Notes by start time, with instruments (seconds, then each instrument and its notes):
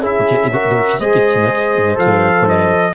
0.00 tuba C#4, trombone E4, horn G#4, trumpet E5
0.52 trombone F#4, horn A#4
0.99 tuba G#3, trombone G#4, horn C5, trumpet D#5
1.95 tuba F3, trombone A4, trumpet F5
2.48 trumpet D#5